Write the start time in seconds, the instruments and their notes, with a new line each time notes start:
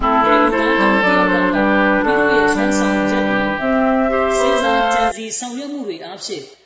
0.00 bassoon A3, clarinet C4, oboe E4, flute A4
0.24 clarinet D4, flute B4
0.50 clarinet E4, oboe A4, flute C5
0.77 bassoon G3
1.02 bassoon F#3, clarinet D4, flute D5
1.28 flute C5
1.53 bassoon G3, oboe G4, flute B4
2.02 bassoon D3, oboe F#4, flute A4
2.53 bassoon G3, oboe G4, flute B4
3.59 clarinet C4, bassoon C4, flute E5
4.09 clarinet G4, oboe C5
4.37 bassoon B3
4.61 bassoon A3, clarinet A4, flute F5